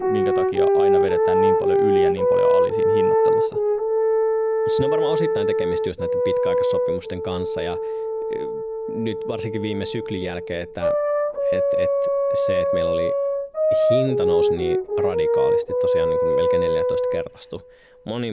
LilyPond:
\new Staff \with { instrumentName = "horn" } { \time 4/4 \tempo 4 = 111 fis'4 g'4 a'4 g'4 | b'4 a'4. gis'8 a'4~ | a'2. b'4~ | b'4 a'2.~ |
a'1 | d''4 cis''2.~ | cis''4 dis''4 gis'4 fis'8 gis'8 | ais'4 b'2. | }